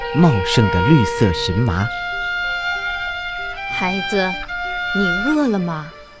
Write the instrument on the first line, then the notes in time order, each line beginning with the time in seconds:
oboe
0.00 A#4
1.79 F5
3.56 G5
4.48 F5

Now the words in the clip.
茂盛的绿色荨麻。孩子，你饿了吗？